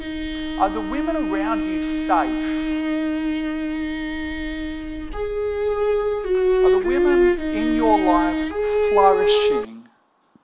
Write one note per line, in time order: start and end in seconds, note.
0.00 5.09 D#4
5.13 6.24 G#4
6.24 6.81 F#4
6.83 7.37 F4
7.37 8.50 D#4
8.50 9.63 G#4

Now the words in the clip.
Are the women around you safe? Are the women in your life flourishing